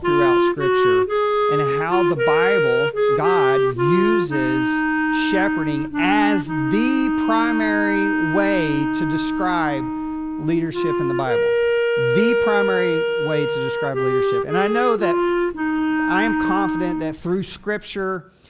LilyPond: \new Staff \with { instrumentName = "clarinet" } { \time 4/4 \tempo 4 = 112 f'4 fis'4 gis'4. f'8 | ais'4. gis'8 g'4 f'4 | dis'2. d'4 | dis'1~ |
dis'1 | f'4 ais'2.~ | ais'2 g'4 gis'4 | f'4 dis'2. | }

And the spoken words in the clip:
throughout Scripture and how the Bible, God, uses shepherding as the primary way to describe leadership in the Bible. The primary way to describe leadership. And I know that I am confident that through Scripture